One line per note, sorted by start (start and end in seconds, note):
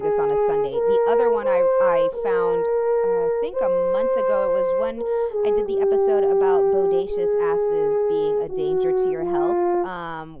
0.00 0.71 G#4
0.72 1.41 A#4
1.41 2.12 C5
2.13 3.53 A#4
3.53 4.94 C5
4.97 5.30 A#4
5.30 5.65 G#4
5.65 7.06 G4
7.06 8.47 G#4
8.48 9.17 F#4
9.17 9.88 F4